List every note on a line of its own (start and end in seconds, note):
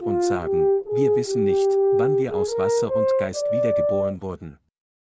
0.00 0.41 F4
0.42 0.83 G4
0.85 1.24 G#4
1.24 2.27 G4
2.28 2.48 G#4
2.48 2.88 A#4
2.88 3.29 C5
3.33 4.16 D5